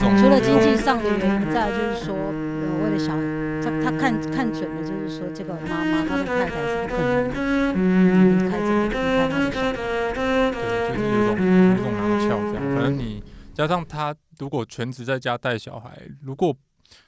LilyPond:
\new Staff \with { instrumentName = "cello" } { \time 4/4 \tempo 4 = 148 g4 a4 ais8 gis8 g8 dis8 | ais4 dis2.~ | dis1~ | dis2 dis'4 cis'8 b8 |
ais4 b4 cis'4 fis4~ | fis4 gis4 c'4 cis'8 c'8 | ais4 c'4 ais4 gis4 | fis4 gis2 cis4 | }